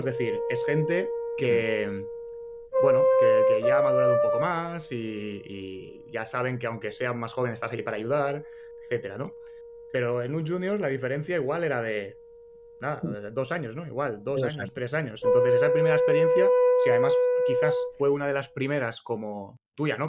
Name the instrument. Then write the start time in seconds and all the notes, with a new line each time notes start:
horn
0.00 A#4
2.72 C5
3.62 D5
4.53 A#4
15.22 B4